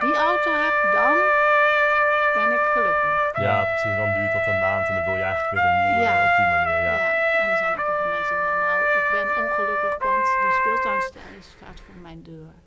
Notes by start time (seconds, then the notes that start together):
0.00 D5
3.34 E5
5.55 F5
6.65 E5
7.77 D5
10.01 C5